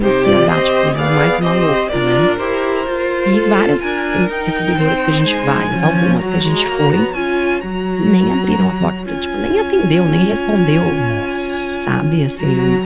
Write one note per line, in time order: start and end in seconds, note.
0.00 0.47 C3
0.00 0.25 D#4
0.00 0.46 G4
0.00 0.25 C5
0.25 0.49 F4
0.25 0.48 D5
0.46 0.95 C4
0.46 0.94 G4
0.46 0.92 C5
0.46 0.95 D#5
0.92 1.42 B3
0.92 1.42 G#4
0.92 1.40 D5
0.92 1.41 F5
1.41 1.89 C4
1.41 1.90 G4
1.41 1.90 C5
1.41 1.88 D#5
1.88 2.40 D4
1.88 2.38 F4
1.88 3.32 A#4
1.88 2.36 D5
2.37 2.86 E4
2.37 2.86 G4
2.37 3.79 C5
2.86 3.82 F4
2.86 4.29 F4
3.32 3.79 A4
3.79 4.29 D4
3.79 4.76 A#4
3.79 4.27 G#5
4.29 5.71 D#4
4.29 4.76 D#4
4.29 5.25 G5
4.76 5.24 C4
4.76 5.70 C5
5.24 5.71 G#3
5.24 6.18 G#5
5.70 6.21 F3
5.70 6.18 C#4
5.70 12.84 C#5
6.18 6.44 F#3
6.18 7.14 F#4
6.18 7.13 A#5
6.44 6.66 G#3
6.66 6.90 A#3
6.91 7.14 B3
7.13 7.61 C#4
7.13 7.61 F4
7.13 7.60 G#5
7.60 9.05 F#3
7.60 9.04 F#4
7.60 9.03 A#5
9.04 12.39 C#4
9.04 12.36 F4
9.04 12.38 G#5
12.36 12.85 F#3
12.36 12.83 F#4
12.36 12.85 A#5